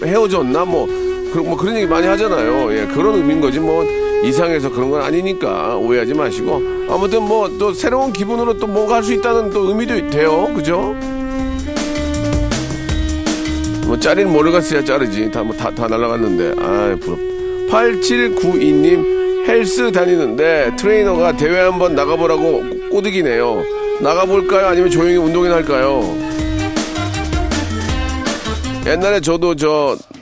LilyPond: \new Staff \with { instrumentName = "viola" } { \time 4/4 \tempo 4 = 67 fis'2 e'8 dis'8 cis'4 | gis'4 fis'2.~ | fis'4 g'2 d'4 | c'4 d'4 dis'2~ |
dis'2 f'4 fis'4~ | fis'2. b4 | fis'2 gis'4 fis'8 f'8 | dis'1 | }